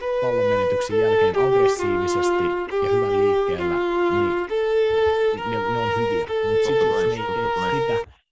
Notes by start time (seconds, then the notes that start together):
0.00 B4
0.90 A4
1.34 G4
1.78 F4
2.70 G4
3.58 F4
4.49 A4
5.37 A#4
6.27 A4
7.16 A#4